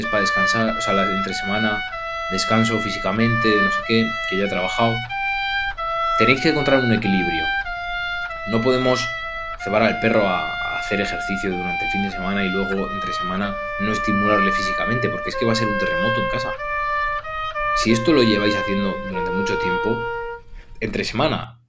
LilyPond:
\new Staff \with { instrumentName = "oboe" } { \time 4/4 \tempo 4 = 94 d''4 e''4 fis''4 e''4~ | e''4 d''4 e''4 fis''4 | g''4 e''4 fis''4 g''4 | f''4 e''2 f''4~ |
f''2 g''4 f''4 | dis''4 d''2. | c''2 d''4 dis''8 d''8 | c''2 ais'2 | }